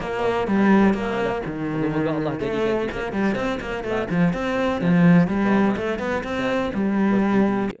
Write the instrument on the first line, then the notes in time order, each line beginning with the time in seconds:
cello
0.00 A#3
0.47 G3
0.94 A#3
1.46 D#3
2.40 A3
2.91 A#3
3.12 G3
3.35 C4
3.60 A#3
3.84 A3
4.10 F3
4.33 C4
4.81 F3
5.27 G3
5.76 A3
5.98 B3
6.23 C4
6.74 G3